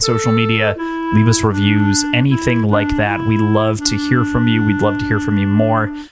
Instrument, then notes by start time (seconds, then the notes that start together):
clarinet
0.01 A4
0.76 E4
1.50 D4
2.29 E4
2.68 D4
3.05 E4
3.77 D4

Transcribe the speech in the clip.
social media, leave us reviews, anything like that. We love to hear from you. We'd love to hear from you more.